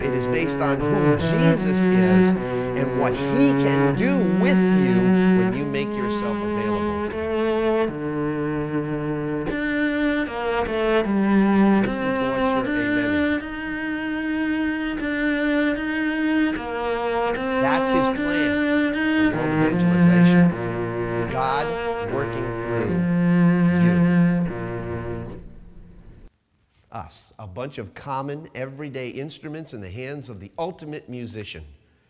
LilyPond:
\new Staff \with { instrumentName = "cello" } { \time 4/4 \tempo 4 = 76 b,8 cis8 d8 e8 fis4 b,4 | cis4 fis2 gis4~ | gis4 a4 d2 | d'4 ais8 a8 g4 c'4 |
d'4 dis'2 d'4 | dis'4 ais4 c'4 d'4 | dis'8 dis8 f4 ais,4 ais4 | ais,4 f2 ais,4 | }